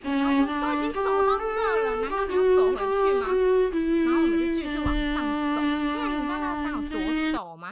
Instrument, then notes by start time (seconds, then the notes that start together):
viola
0.04 C#4
0.47 D4
0.94 G4
1.39 A4
2.10 G4
2.28 F#4
2.78 G4
3.25 F#4
3.72 E4
4.63 D4
6.90 D#4